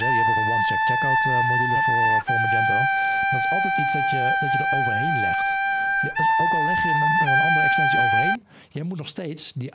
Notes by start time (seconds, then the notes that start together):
0.00 A5
2.26 G5
6.15 A5
7.26 G5